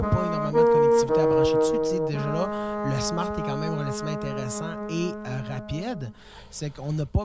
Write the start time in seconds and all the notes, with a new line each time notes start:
0.00 G#3
0.52 A#3
1.07 D#3
2.12 G#3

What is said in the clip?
n'a pas énormément de connectivité à brancher dessus. Tu sais, déjà là, le Smart est quand même relativement intéressant et rapide c'est qu'on n'a pas